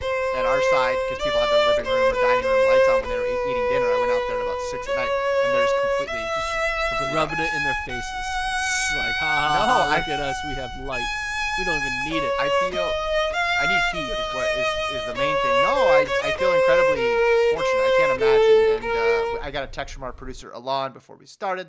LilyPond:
\new Staff \with { instrumentName = "violin" } { \time 4/4 \tempo 4 = 99 c''2 d''4 c''8 b'8 | c''4 b'2. | cis''2 e''2 | gis''4 fis''2.~ |
fis''2 gis''2 | cis''4 dis''4 f''4 dis''4~ | dis''4 cis''4 c''8 cis''16 dis''16 c''4 | ais'4 c''4 a'4 ais'4 | }